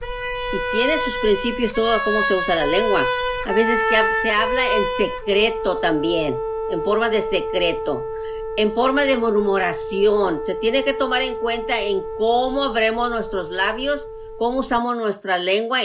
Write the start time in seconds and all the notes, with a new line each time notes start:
0.01 B4
1.73 C#5
2.59 B4
3.47 A4
4.37 B4
5.21 A4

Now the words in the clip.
Y tiene sus principios todo cómo se usa la lengua a veces que se habla en secreto también, en forma de secreto, en forma de murmuración. Se tiene que tomar en cuenta en cómo abremos nuestros labios, cómo usamos nuestra lengua,